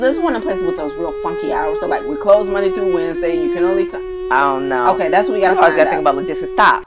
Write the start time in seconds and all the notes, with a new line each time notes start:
0.00 E4
0.39 F#4
0.77 G#4
2.33 F#4
3.12 F4
3.89 F#4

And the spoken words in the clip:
There's one in places with those real funky hours. So like we close Monday through Wednesday. You can only. Co- I don't know. okay, that's what we gotta always find got to think about logistics. Stop.